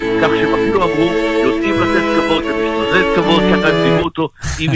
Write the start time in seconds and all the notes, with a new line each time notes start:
0.00 A2 C#4 E4 A4
0.79 A3 E4 A4 C#5
1.61 G#3 B4 E5
2.40 A3 C#5
2.46 A4
2.85 C#4
3.21 F#3 D4 D5
3.63 E3 E4 G#4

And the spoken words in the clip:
כך שהם אפילו אמרו, יודעים לתת כבוד למי שתוזז כבוד, ככה הם ליוו אותו עם